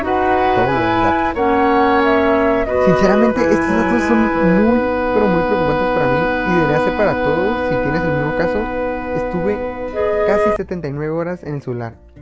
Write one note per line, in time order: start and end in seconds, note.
0.00 0.66 D#4
0.00 0.68 F#4
0.00 1.34 B4
0.00 0.66 F#5
0.66 1.34 E4
0.66 1.36 E4
0.66 1.32 G#5
1.34 2.66 A#3
1.34 2.66 C#4
1.34 2.66 C#5
1.34 2.02 F#5
2.04 2.65 E5
2.65 3.33 B3
2.65 3.32 F#4
2.65 10.56 B4
2.65 3.31 D#5
3.33 3.66 E3
3.33 4.64 E4
3.33 4.63 G#5
3.66 3.97 F#3
3.97 4.30 G#3
4.32 4.62 E3
4.62 10.56 B3
4.62 9.91 D#4
4.62 9.90 F#5
9.92 10.56 G#4
9.92 10.56 D#5